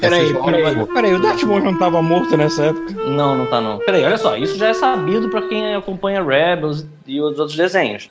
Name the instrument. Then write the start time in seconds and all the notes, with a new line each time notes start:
clarinet
0.00 F4
0.43 D#4
0.86 F4
1.66 E4
2.93 A4
3.76 A#4
4.17 A4
4.38 G4
4.56 F#4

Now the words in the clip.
Peraí, peraí, pô, peraí, o Darth Maul não tava morto nessa época? Não, não tá não. Peraí, olha só, isso já é sabido pra quem acompanha Rebels e os outros desenhos.